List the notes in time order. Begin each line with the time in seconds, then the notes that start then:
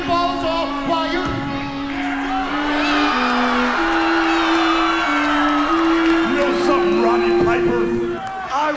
0.00 C#4
2.50 D4
3.11 B3
3.77 E4
5.06 D4
5.68 E4
6.28 F4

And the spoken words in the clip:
Bozo, while you... You know something, Roddy Piper? I